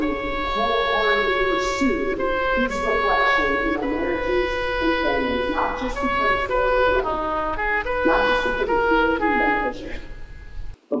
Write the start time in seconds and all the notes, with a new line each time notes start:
0.00 C#5
2.18 C5
2.69 C#5
3.81 B4
5.94 C#5
6.49 B4
7.03 D#4
7.57 G#4
7.85 B4
8.67 A#4
9.19 G#4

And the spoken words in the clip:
we wholeheartedly pursue His reflection in our marriages and families, not just because it's morally right, not just because it's good and beneficial, but